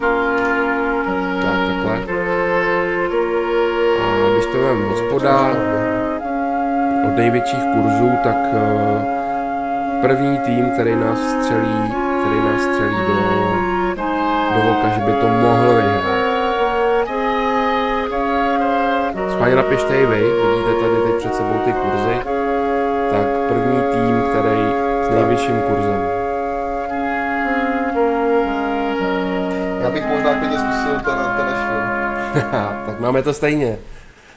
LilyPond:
<<
  \new Staff \with { instrumentName = "flute" } { \time 4/4 \tempo 4 = 58 ais'2 c''4 cis''4~ | cis''4 dis''4 f''2~ | f''2~ f''8 gis''4.~ | gis''8 ais''4 gis''8 fis''8 f''4 fis''8~ |
fis''8 gis''4 f''4 dis''4 cis''8~ | cis''8 fis''4 f''2~ f''8~ | f''1 | dis''2 cis''2 | }
  \new Staff \with { instrumentName = "oboe" } { \time 4/4 f'4 ais'4 a'4 ais'4~ | ais'4 gis'2.~ | gis'2.~ gis'8 cis''8~ | cis''4. c''4 cis''4.~ |
cis''8 dis''4 cis''8 c''8 ais'4.~ | ais'4 c''8 cis''2~ cis''8~ | cis''2 gis'4 ais'4~ | ais'4 gis'8 fis'8 f'2 | }
  \new Staff \with { instrumentName = "clarinet" } { \time 4/4 cis'2 f'2~ | f'4 dis'4 cis'2~ | cis'2~ cis'8 dis'4 f'8~ | f'8 fis'8 f'8 dis'4 gis'4 ais'8~ |
ais'8 gis'2 fis'4 f'8~ | f'8 fis'4 gis'2~ gis'8~ | gis'2 cis'2~ | cis'4 c'4 gis2 | }
  \new Staff \with { instrumentName = "bassoon" } { \time 4/4 ais4 fis4 f4 ais4~ | ais4 c'4 cis'2 | cis4. cis'4 c'4 cis'8~ | cis'8 fis4 gis4 cis'4 c'8 |
ais8 c'4 cis'4 fis8 gis8 ais8~ | ais8 dis'4 cis'2~ cis'8~ | cis'2~ cis'8 c'8 ais8 gis8 | fis4 gis4 cis2 | }
>>